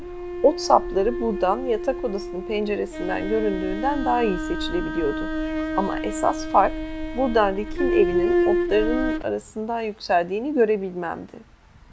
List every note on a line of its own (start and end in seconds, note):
0.00 2.90 F4
2.90 7.74 D#4
7.76 8.68 F4
8.68 9.17 D#4